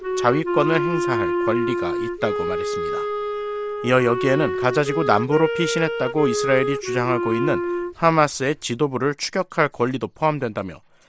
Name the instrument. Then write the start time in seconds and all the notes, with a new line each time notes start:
clarinet
0.00 F#4
0.43 F4
2.18 G#4
3.96 F#4
4.81 G#4
5.28 A#4
6.14 G#4
6.82 F#4
7.03 F4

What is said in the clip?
자위권을 행사할 권리가 있다고 말했습니다. 이어 여기에는 가자지구 남부로 피신했다고 이스라엘이 주장하고 있는 하마스의 지도부를 추격할 권리도 포함된다며